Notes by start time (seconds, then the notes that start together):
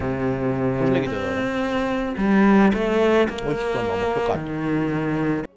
0.00 C3
1.06 C4
2.17 G3
2.73 A3
3.29 A#3
4.34 D#3